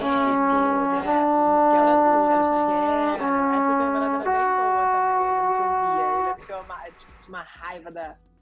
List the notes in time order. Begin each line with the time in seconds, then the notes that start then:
0.00 C#4
1.04 D4
3.20 C#4
4.25 F#4